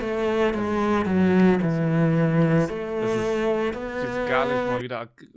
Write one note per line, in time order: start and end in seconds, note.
0.00 0.54 A3
0.54 1.05 G#3
1.05 1.59 F#3
1.61 2.68 E3
2.68 3.73 A3
3.73 4.80 B3